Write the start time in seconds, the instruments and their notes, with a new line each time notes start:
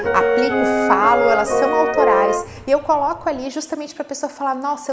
0.00 tuba A#3, trombone A#4, horn C#5, trumpet F#5
0.49 tuba C4, trombone G#4, horn D#5
1.00 tuba C#4, horn C#5, trumpet F5
1.45 tuba A#3, trombone F#4, horn C5, trumpet D#5
1.71 horn A#4
1.92 tuba A3, trombone F4, horn C5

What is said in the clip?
aplico, falo, elas são autorais e eu coloco ali justamente para a pessoa falar: nossa,